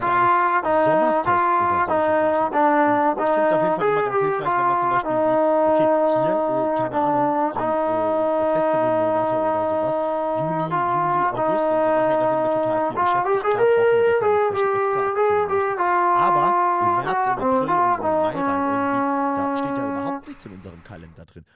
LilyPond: \new Staff \with { instrumentName = "trombone" } { \time 4/4 \tempo 4 = 95 f'4 dis'4 f'4 dis'4 | d'4 dis'4 gis'8 g'8 f'4 | dis'2. d'4 | dis'1~ |
dis'4 f'4 dis'2~ | dis'8 f'8 g'16 gis'16 ais'4 gis'8 g'4 | gis'8 g'8 f'2 fis'8 c'8 | f'8 dis'8 cis'2. | }